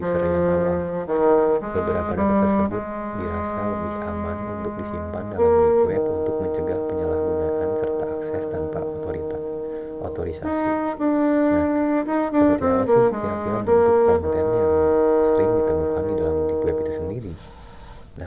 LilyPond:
\new Staff \with { instrumentName = "bassoon" } { \time 4/4 \tempo 4 = 112 f2 dis4 gis4 | g4 gis2.~ | gis2 ais4 dis4~ | dis1~ |
dis2.~ dis8 dis'8~ | dis'8 d'2 dis'8 d'8 c'8 | ais8 gis4 ais4 dis4.~ | dis1 | }